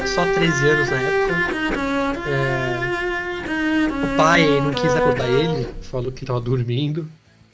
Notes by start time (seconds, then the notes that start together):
0.00 G4
0.45 F4
0.87 G4
1.29 F4
1.52 D#4
1.75 C#4
2.14 F4
3.46 D#4
3.89 C#4
4.72 B3
5.19 A#3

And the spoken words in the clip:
só 13 anos na época. É... O pai não quis acordar ele, falou que estava dormindo